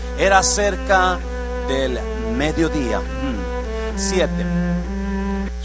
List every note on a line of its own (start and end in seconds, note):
0.00 0.60 B3
0.60 1.21 C4
1.21 1.82 B3
1.82 2.42 A3
2.45 3.06 B3
3.06 3.34 C4
3.34 3.64 B3
3.64 3.94 A3
3.94 4.22 G3
4.22 4.82 F3
4.86 5.46 G3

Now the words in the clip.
Era cerca del mediodía. 7. Hmm.